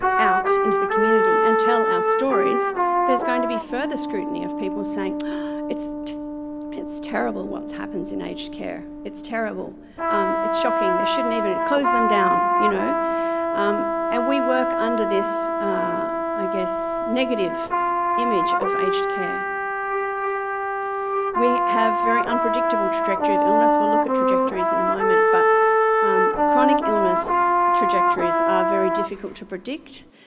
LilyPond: \new Staff \with { instrumentName = "trombone" } { \time 4/4 \tempo 4 = 66 fis'8 g'8 a'4. g'8 f'8 e'8 | d'1~ | d'2. e'4~ | e'4 f'4 e'2~ |
e'2.~ e'8 f'8~ | f'8 g'2. f'8~ | f'8 e'4 d'4 c'8 e'8 a'8~ | a'4 d'8 e'8 f'4 e'4 | }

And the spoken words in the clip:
out into the community and tell our stories, there's going to be further scrutiny of people saying, oh, it's, t- it's terrible what happens in aged care. It's terrible. Um, it's shocking. They shouldn't even close them down, you know. Um, and we work under this, uh, I guess, negative image of aged care. We have very unpredictable trajectory of illness. We'll look at trajectories in a moment, but um, chronic illness trajectories are very difficult to predict,